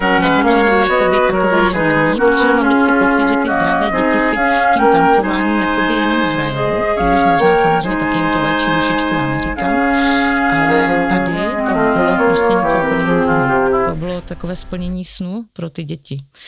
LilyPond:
<<
  \new Staff \with { instrumentName = "flute" } { \time 4/4 \tempo 4 = 138 fis''4 f''4 dis''4 cis''4 | b'4 ais'4 gis'2 | dis''2 f''4 g''4 | gis''2. dis''4 |
f''4 g''4 gis''2~ | gis''2 f''2~ | f''2 dis''2 | cis''4. ais'8 gis'4 g'4 | }
  \new Staff \with { instrumentName = "oboe" } { \time 4/4 ais'8 b'8 cis''4. b'8 ais'4 | gis'4 fis'4 f'2 | fis'4 gis'2 ais'4 | c''1 |
cis''2 c''2~ | c''2 gis'2~ | gis'2~ gis'8. fis'16 f'4~ | f'4 g'4. f'4 e'8 | }
  \new Staff \with { instrumentName = "clarinet" } { \time 4/4 cis'4. fis'2 f'8 | dis'4 cis'2. | ais4 dis'4 cis'2 | dis'2. gis'4~ |
gis'4 ais'4 dis'2~ | dis'2 cis'2~ | cis'2~ cis'8 c'4.~ | c'8 ais4 c'2~ c'8 | }
  \new Staff \with { instrumentName = "bassoon" } { \time 4/4 fis8 gis8 ais4 b4 fis4 | gis4 ais8 b8 cis'2~ | cis'4 c'4 cis'4 ais4 | gis1 |
cis'4 ais4 gis2~ | gis2 cis2~ | cis8 dis8 f8 fis8 gis4 a8 f8 | ais4 e4 f4 c4 | }
>>